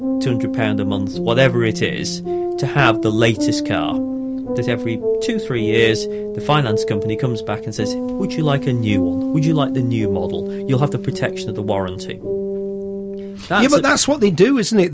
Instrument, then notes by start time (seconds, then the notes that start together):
tuba
0.00 C4
1.13 F3
2.24 F4
2.77 E4
3.36 D4
3.89 C4
4.45 B3
5.00 A3
5.57 G#3
6.65 A3
7.78 B3
8.88 C4
9.99 G3
11.09 F#3
12.23 G3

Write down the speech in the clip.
£200 a month, whatever it is, to have the latest car. That every two, three years, the finance company comes back and says, Would you like a new one? Would you like the new model? You'll have the protection of the warranty. Yeah, but a- that's what they do, isn't it?